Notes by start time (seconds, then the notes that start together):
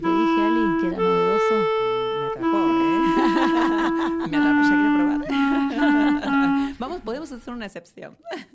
0.00 E4
0.95 A4
2.39 E4
4.29 D4
5.26 C#4
5.73 D4
6.22 C#4